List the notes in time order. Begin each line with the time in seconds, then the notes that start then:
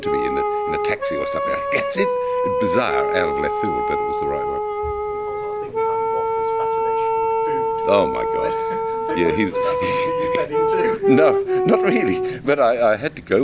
0.00 G#4
0.99 C#5
1.94 B4
2.84 G#4
5.72 A4
9.51 B4
10.49 A4
10.98 G4
11.44 F#4